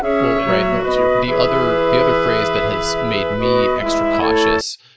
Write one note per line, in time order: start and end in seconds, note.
0.00 0.42 C#4
0.00 0.41 G#4
0.00 0.82 C#5
0.00 0.83 E5
0.45 0.84 F#3
0.45 1.27 F#4
0.82 1.25 B3
0.82 4.19 B4
0.82 1.24 D#5
1.26 3.39 E3
1.26 3.37 G#4
1.26 3.38 E5
3.37 3.80 B3
3.37 3.78 F#4
3.37 3.79 D#5
3.79 4.20 G#3
3.79 4.61 E4
3.79 4.20 E5
4.20 4.61 A3
4.20 4.61 A4
4.20 4.61 C#5